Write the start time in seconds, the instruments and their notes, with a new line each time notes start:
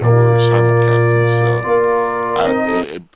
0.00 tuba A#2, trombone A#3, horn F4, trumpet D5
1.63 tuba A#3, trombone F4, horn A#4
2.43 tuba C4, trombone D#4, trumpet D#5
2.65 horn A4